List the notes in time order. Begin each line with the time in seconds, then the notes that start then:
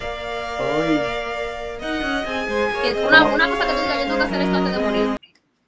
0.00 A#3 A#4 D5 F5
1.78 D#4 D#5 F#5
2.01 C#4
2.25 C4 G#4 G#5
2.47 G#3 C5
2.71 A#3 C#5
2.92 C4 D#5
3.16 G#3 C5
3.37 C#4 C#5 F5
3.62 C4
3.81 A#3 C#4
4.05 G#3 C5
4.28 F#3 A#4 D#5
4.73 G#3 C4 G#4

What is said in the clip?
Uy. Que una, una cosa que tú digas, yo tengo que hacer esto antes de morir.